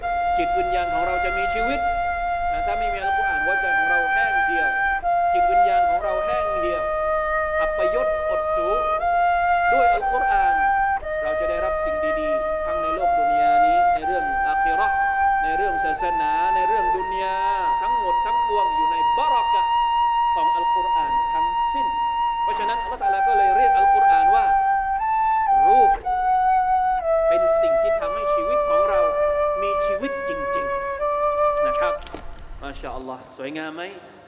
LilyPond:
\new Staff \with { instrumentName = "flute" } { \time 4/4 \tempo 4 = 60 f''2. g''4~ | g''4 f''4 dis''2~ | dis''4 f''4 g''4 dis''4~ | dis''4 f''4 g''2 |
a''4 ais''2.~ | ais''2. g''4~ | g''4 a''8 g''8 fis''4 e''4 | d''2 cis''4 d''4 | }